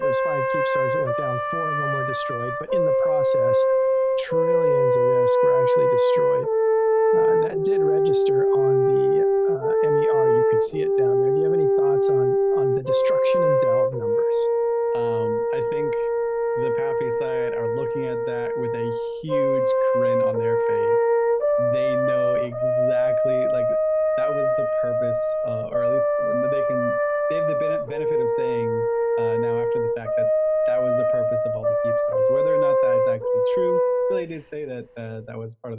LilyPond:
\new Staff \with { instrumentName = "horn" } { \time 4/4 \tempo 4 = 56 c''4 d''4. c''4. | b'2 a'4 g'4~ | g'4 a'4 g'2 | c''4 ais'2.~ |
ais'2 c''4 ais'4 | d''4 dis''2. | d''2 ais'2 | dis''4. d''8 c''4 b'4 | }